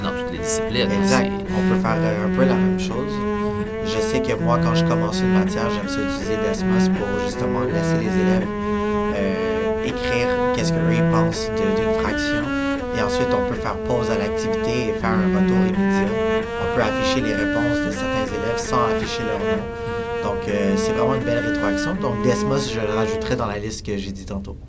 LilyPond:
\new Staff \with { instrumentName = "cello" } { \time 4/4 \tempo 4 = 82 b8 a8 g4 fis8 e8 fis4 | gis4 a4 e4 fis8 gis8 | cis'8 a8 fis8 b8 b,8 e8 fis8 gis8~ | gis8 a4 b4 e4 a8~ |
a8 d'8 cis'8 b4 a4.~ | a8 fis4 g8 a8 ais8 c'8 d'8~ | d'8 c'8 ais8 a8 ais8 a16 ais4~ ais16 | a4 d'4 gis4 a4 | }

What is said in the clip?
dans toutes les disciplines. hein. Exact. On peut faire euh, un peu la même chose. Mm-hmm. Je sais que moi, quand je commence une matière, j'aime ça utiliser Desmos pour justement laisser les élèves euh, écrire qu'est-ce qu'eux ils pensent d'une fraction. Et ensuite, on peut faire pause à l'activité et faire un retour immédiat. On peut afficher les réponses de certains élèves sans afficher leur nom. Donc, euh, c'est vraiment une belle rétroaction. Donc, Desmos, je le rajouterai dans la liste que j'ai dit tantôt.